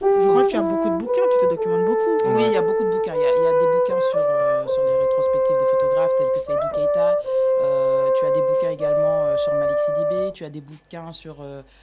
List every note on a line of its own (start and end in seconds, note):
0.01 0.51 G4
0.51 1.03 E4
1.05 1.56 B4
1.56 3.12 A4
3.12 3.88 B4
3.88 4.12 C5
4.12 4.64 D5
4.66 6.46 C5
6.46 6.59 D5
6.59 6.71 E5
6.72 7.24 D5
7.25 8.79 C5
8.79 10.34 D5